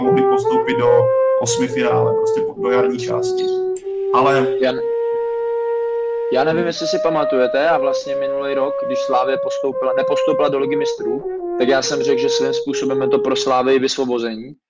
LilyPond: \new Staff \with { instrumentName = "horn" } { \time 4/4 \tempo 4 = 142 g'4 a'8 ais'8 c''4. ais'8 | a'2 g'4 fis'4~ | fis'4 g'2 ais'4~ | ais'1 |
dis''2 c''4 cis''4~ | cis''2. c''4~ | c''4 ais'4 gis'8 fis'8 f'4 | ais'2 gis'2 | }